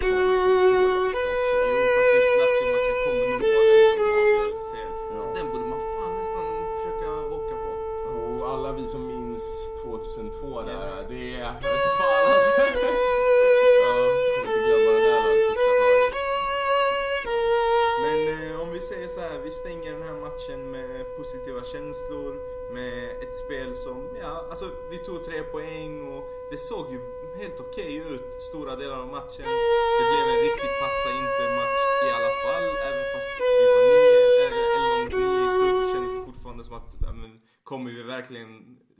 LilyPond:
\new Staff \with { instrumentName = "violin" } { \time 4/4 \tempo 4 = 53 fis'4 b'2 a'8 gis'8 | a'1~ | a'2~ a'16 cis''4 b'8.~ | b'8. a'4 b'8 cis''4 ais'8.~ |
ais'16 b'2.~ b'8.~ | b'1~ | b'2 ais'4 cis''4~ | cis''4. b'4 ais'8 fis'4 | }